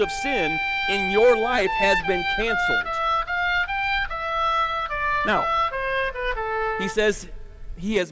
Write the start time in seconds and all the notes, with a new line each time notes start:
0.00 G5
1.65 A5
2.03 G5
2.46 F5
2.84 E5
3.26 F5
3.67 G5
4.09 E5
4.89 D5
5.31 E5
5.71 C5
6.14 B4
6.35 A4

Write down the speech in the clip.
of sin in your life has been canceled. Now, he says he has